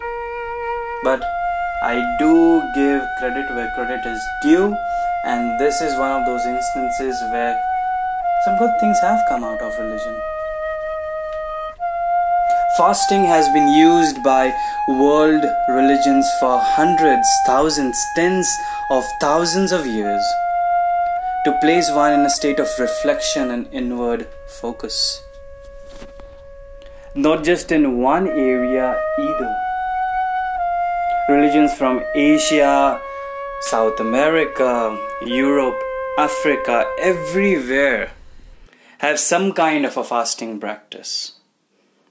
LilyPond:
\new Staff \with { instrumentName = "flute" } { \time 4/4 \tempo 4 = 51 ais'4 f''4 fis''2 | f''2 fis''4 f''4 | dis''2 f''4 g''4 | gis''4 f''4 g''4 gis''4~ |
gis''4 f''4 fis''8 f''8 dis''4 | cis''1 | dis''4 fis''4 f''4 dis''4 | cis''2 c''2 | }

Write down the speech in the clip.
But I do give credit where credit is due, and this is one of those instances where some good things have come out of religion. Fasting has been used by world religions for hundreds, thousands, tens of thousands of years to place one in a state of reflection and inward focus. Not just in one area either. Religions from Asia, South America, Europe, Africa, everywhere have some kind of a fasting practice.